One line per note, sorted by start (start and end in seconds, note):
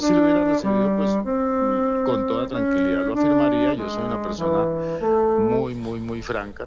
0.00 0.62 D4
0.63 1.24 G3
1.24 2.49 C4
2.52 3.13 C#4
3.13 3.76 D4
3.77 4.37 G#3
4.37 4.99 E3
4.99 5.62 A3